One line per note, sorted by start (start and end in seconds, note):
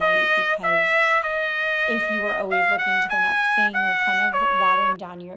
0.00 0.60 D#5
0.62 1.23 E5
1.23 2.46 D#5
2.50 2.78 F5
2.78 3.08 F#5
3.09 3.71 G#5
3.73 4.32 F#5
4.32 4.94 C#5